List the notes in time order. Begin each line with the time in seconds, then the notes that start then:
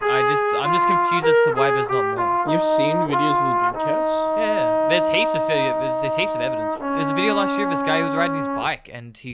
0.01 G#4
0.63 F4
1.22 A#4
1.56 G#4
1.88 G4
2.17 F4
2.47 D#4
3.11 F4
3.74 D#4
6.80 C#4